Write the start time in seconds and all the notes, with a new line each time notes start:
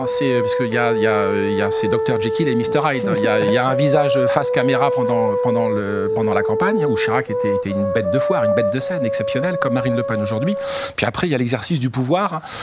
0.00 B4
0.70 A4
2.91 B4
3.66 C#5
4.37 B4
5.85 A4
7.27 B4
7.67 C#5
8.03 D5
8.77 C#5